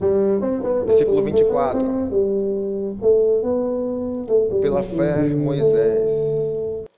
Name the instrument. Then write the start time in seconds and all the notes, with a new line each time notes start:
tuba
0.00 G3
0.41 C4
0.63 B3
0.87 A3
1.06 G3
1.31 A3
1.49 B3
1.73 C4
2.10 G3
3.01 A3
3.42 B3
4.27 A3
4.50 G3
4.70 F#3
4.91 E3
5.15 D3
5.58 A3